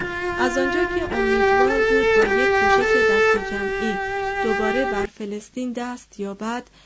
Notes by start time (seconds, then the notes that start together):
0.00 F4
1.13 G4
1.68 A4
2.25 G4
2.81 A4
3.36 G4